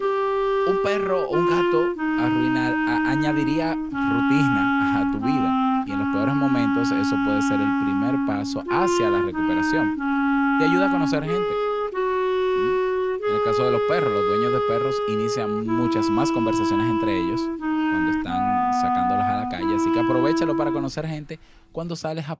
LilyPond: \new Staff \with { instrumentName = "clarinet" } { \time 4/4 \tempo 4 = 92 g'2 f'4 dis'4~ | dis'2 cis'2 | c'4 cis'2.~ | cis'4~ cis'16 f'4 dis'4 cis'8.~ |
cis'4~ cis'16 gis'4 fis'4.~ fis'16~ | fis'16 gis'2.~ gis'8. | e'2. dis'4 | b2 e'2 | }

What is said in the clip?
Un perro o un gato arruinar, añadiría rutina a tu vida. Y en los peores momentos eso puede ser el primer paso hacia la recuperación. Te ayuda a conocer gente. ¿Mm? En el caso de los perros, los dueños de perros inician muchas más conversaciones entre ellos cuando están sacándolos a la calle, así que aprovechalo para conocer gente cuando sales a